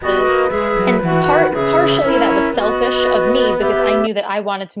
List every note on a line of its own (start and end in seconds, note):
0.01 0.25 B3
0.01 0.49 F#4
0.01 2.03 B4
0.01 0.50 D#5
0.25 0.50 A#3
0.49 0.76 G#3
0.49 1.00 G#4
0.49 1.01 E5
0.78 1.03 F#3
1.02 1.27 E3
1.02 1.51 F#4
1.02 1.53 F#5
1.27 1.52 D#3
1.51 2.03 C#3
1.51 2.02 G#4
1.51 2.55 E5
2.03 2.53 C#4
2.03 2.55 E4
2.03 2.53 A#4
2.53 4.05 B3
2.53 3.57 F#4
2.53 4.06 B4
2.53 3.58 D#5
3.57 4.07 G4
3.57 4.07 E5